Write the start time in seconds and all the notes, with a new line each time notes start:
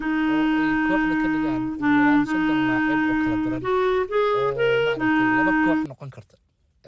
0.00 D#4
1.79 D4
2.25 D#4
3.61 F#4
4.08 G#4
4.55 A#4
4.96 D#4